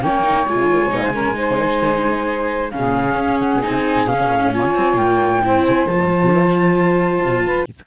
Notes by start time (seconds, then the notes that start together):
0.00 A#3 C#4 C#5 G5
0.23 D#4
0.47 G#3 F4 G#5
0.89 D#4
1.01 C5
1.13 C#4 A#4
1.34 D#4 C5
2.71 C#3 C#4 G#4 F5
3.14 C#4
3.39 F#5
3.62 C4 D#4 G#5
4.07 C#4 F5
4.52 F4 C#5 G#5
4.75 C4
4.93 A#3 G5
5.43 C4 E4 C5
5.65 G#5
5.86 F3 F4 A5
7.20 F4
7.45 B4